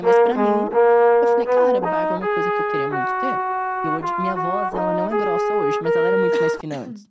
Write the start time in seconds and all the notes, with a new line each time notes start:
0.02 A#3
0.34 G#3
0.72 A#3
1.45 B3
1.84 D#4
2.21 G#4
2.91 F#4
4.02 F4
4.35 F#4
4.76 D#4
5.11 G#4
5.84 A#4